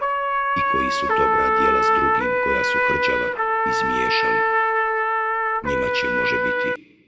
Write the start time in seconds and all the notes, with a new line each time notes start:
0.00 C#5
1.09 A4
2.20 B4
3.37 A4
5.64 B4